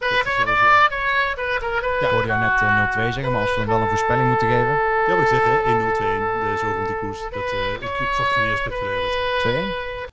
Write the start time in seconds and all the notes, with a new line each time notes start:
0.01 B4
0.25 C#5
0.46 D5
0.90 C#5
1.37 B4
1.61 A#4
1.82 B4
2.27 F#4
3.22 B4
3.67 A4
7.32 B4
7.81 C#5
8.70 B4